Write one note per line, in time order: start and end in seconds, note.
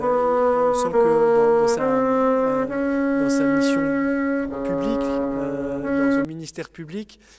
0.00 0.90 B3
0.92 1.77 A#3
1.77 2.67 C4
2.68 4.47 C#4
4.49 5.82 C#3
5.82 6.25 C#4